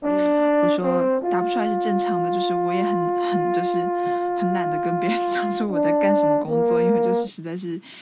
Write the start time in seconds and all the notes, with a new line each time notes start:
0.02 D4
0.81 C4
1.22 F4
5.68 D4
6.47 A#3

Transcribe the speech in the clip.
嗯，我说答不出来是正常的，就是我也很很就是很懒得跟别人讲说我在干什么工作，因为就是实在是